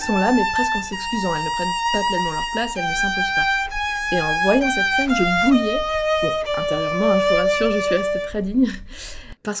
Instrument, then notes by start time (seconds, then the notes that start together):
violin
0.00 A5
0.91 A#5
2.75 G5
3.70 G#5
4.61 G5
5.09 F5
5.51 D#5
6.45 D5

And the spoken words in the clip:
sont là, mais presque en s'excusant. Elles ne prennent pas pleinement leur place, elles ne s'imposent pas. Et en voyant cette scène, je bouillais. Bon, intérieurement, hein, je vous rassure, je suis restée très digne. Parce